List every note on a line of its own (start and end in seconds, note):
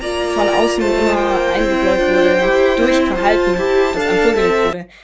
0.00 0.79 A#3
0.00 1.56 F4
0.00 0.80 D5
0.00 0.79 A#5
0.80 1.19 A3
0.80 3.95 C5
0.80 1.16 A5
1.16 1.59 A#3
1.16 3.14 G5
1.56 1.99 C4
1.56 1.95 E4
1.95 2.38 D4
1.95 2.35 F4
2.40 2.78 E4
2.40 2.76 G4
2.76 3.16 C4
2.76 3.16 E4
3.16 3.55 F4
3.16 3.57 F4
3.16 4.73 A5
3.57 3.95 E4
3.57 3.93 G4
3.93 4.34 D4
3.93 4.72 A4
3.93 4.35 F5
4.35 4.73 C4
4.35 4.73 E5